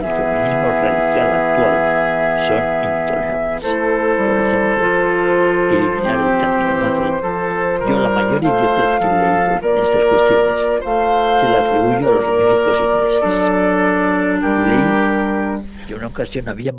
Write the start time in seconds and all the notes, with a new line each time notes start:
0.00 E3 B3 G#4 E5
3.61 A3 E4 A4 C5
4.17 G3
4.79 F3 F4
6.02 C4 G4
6.60 E3
7.21 F3 F4 A4
7.79 G3 A#4
8.41 A3 C5 F5
8.99 F3 A4
9.61 A#3 A#4 D5
10.80 A3 C5 F5
12.00 A#3 A#4 D5
13.20 F#3 D4 A4
14.41 G3 G4 A#4